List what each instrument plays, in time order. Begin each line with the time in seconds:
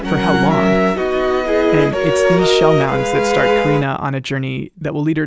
0.00 cello F#3, viola C#4, violin A#4 F#5
0.50 violin E5
0.95 cello B3, viola D#4, violin F#4 D#5
1.45 viola E4, violin G#4
1.92 cello A#3, viola F#4, violin A#4 C#5
2.38 violin D#5
2.87 cello G#3, viola G#4, violin B4 F5